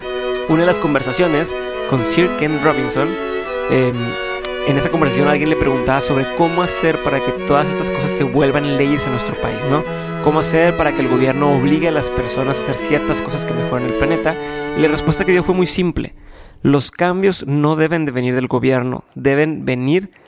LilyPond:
<<
  \new Staff \with { instrumentName = "violin" } { \time 4/4 \tempo 4 = 122 dis''4 e''4 fis''8 e''8 dis''4 | e''4 fis''4 e''2 | fis''4 d''4 cis''4 b'4 | dis''4 fis''8 e''8 dis''4 cis''4~ |
cis''4 dis''4 e''4 dis''4 | e''1 | dis''2 e''4 dis''4 | cis''4 fis''2. | }
  \new Staff \with { instrumentName = "violin" } { \time 4/4 b'2 cis''4 b'4~ | b'4 a'2 b'4 | cis''4 b'4 ais'4 fis'4 | b'4 cis''4 b'4 ais'4~ |
ais'4 b'2.~ | b'2 ais'8 gis'8 ais'4 | b'1 | a'1 | }
  \new Staff \with { instrumentName = "viola" } { \time 4/4 fis'4 gis'4 fis'2 | e'8 b8 cis'8 d'8 e'8 fis'8 g'4 | fis'2. dis'4 | fis'1~ |
fis'2 gis'4 a'8 fis'8 | gis'2 e'4 fis'4~ | fis'2 e'4 gis'4 | e'4 d'2. | }
  \new Staff \with { instrumentName = "cello" } { \time 4/4 b4 gis4 ais4 b8 a8 | gis4 a8 b8 cis'4 b4 | ais4 b4 fis4 b,4 | b4 ais4 b4 fis4~ |
fis4 b4 gis4 b4 | e2 cis4 fis4 | b4 a4 gis4 e4 | a4 d2. | }
>>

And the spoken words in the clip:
Una de las conversaciones con Sir Ken Robinson eh, en esa conversación alguien le preguntaba sobre cómo hacer para que todas estas cosas se vuelvan leyes en nuestro país, ¿no? Cómo hacer para que el gobierno obligue a las personas a hacer ciertas cosas que mejoren el planeta. Y la respuesta que dio fue muy simple. Los cambios no deben de venir del gobierno, deben venir